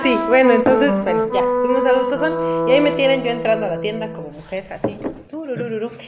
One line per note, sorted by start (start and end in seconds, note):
0.00 0.41 E4
0.41 0.62 B3
0.66 0.85 A3
0.85 1.05 G3
1.05 1.26 A3
1.29 2.14 B3
2.14 4.28 E3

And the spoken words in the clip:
sí, bueno, entonces, bueno, ya, fuimos al autosón y ahí me tienen yo entrando a la tienda como mujer, así, tururururu.